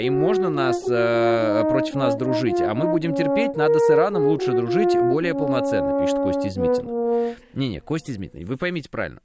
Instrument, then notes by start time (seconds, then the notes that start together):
horn
0.00 F#4
0.54 F4
0.82 F#4
1.10 F4
1.37 D#4
1.90 C#4
2.17 D#4
2.45 F4
2.73 D#4
3.01 C#4
3.54 A#4
4.10 G#4
4.38 F#4
4.64 F4
5.20 C#4
6.55 B3
6.83 A#3